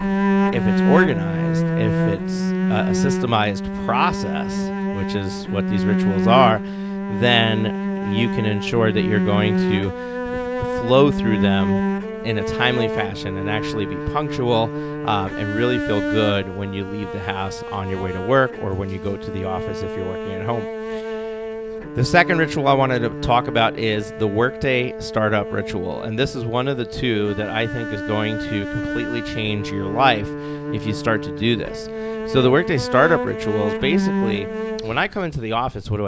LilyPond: \new Staff \with { instrumentName = "cello" } { \time 4/4 \tempo 4 = 55 g8 fis8 e4 fis4 g4~ | g4 fis4 g2 | fis4 b4 g4 a4 | d2 d'4 ais4~ |
ais4 a2. | d2 a2~ | a4 d'2 d4~ | d4 a4 b8 a8 g8 a8 | }